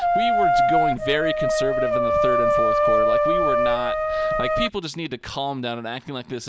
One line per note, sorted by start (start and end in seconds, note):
0.00 0.94 F5
0.98 1.91 D#5
1.91 3.74 D5
3.74 4.67 D#5